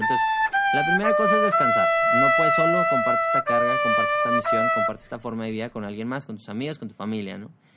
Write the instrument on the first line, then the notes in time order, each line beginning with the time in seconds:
trumpet
0.00 A5
0.52 G5
1.02 D5
1.51 E5
3.46 D5
4.44 E5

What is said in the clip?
Entonces, la primera cosa es descansar. No puedes solo, comparte esta carga, comparte esta misión, comparte esta forma de vida con alguien más, con tus amigos, con tu familia, ¿no?